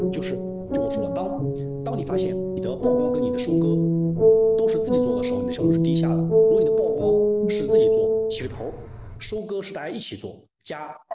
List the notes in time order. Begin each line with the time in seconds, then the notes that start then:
0.00 F#3
0.70 C#4
1.38 C#3
2.09 F#3
2.82 B3
3.46 E3
4.18 A3
4.87 B3
5.60 E3
6.29 A3
6.99 G#3
7.67 A3